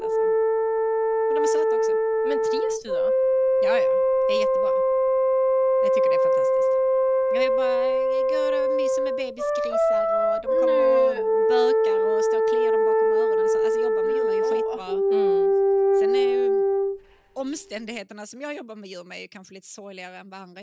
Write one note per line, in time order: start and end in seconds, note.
0.00 2.82 A4
2.87 9.38 C5
9.38 9.71 D5
9.71 10.42 E5
10.45 11.15 C5
11.15 14.86 A4
14.87 16.99 G4